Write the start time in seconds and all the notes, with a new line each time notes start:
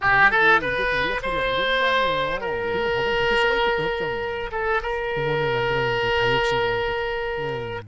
0.01 G4
0.30 A4
0.61 B4
1.22 C5
2.41 A#4
4.51 A4
4.82 A#4